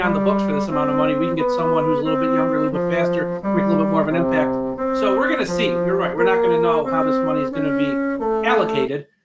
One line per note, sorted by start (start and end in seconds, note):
0.02 0.69 G3
0.69 1.36 C4
1.36 2.03 B3
2.03 2.71 C4
2.72 3.40 F3
3.42 4.08 G3
4.08 4.76 C3
4.76 5.45 C4
5.47 6.15 F3
6.16 6.83 A#3
6.83 7.51 C4
7.51 8.19 C#4
8.19 8.87 A3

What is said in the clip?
on the books for this amount of money, we can get someone who's a little bit younger, a little bit faster, make a little bit more of an impact. So we're going to see. You're right. We're not going to know how this money is going to be allocated